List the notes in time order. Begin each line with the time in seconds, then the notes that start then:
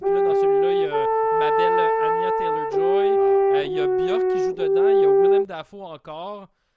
0.01 G4
0.91 A4
2.72 G4
3.63 F#4
4.57 G4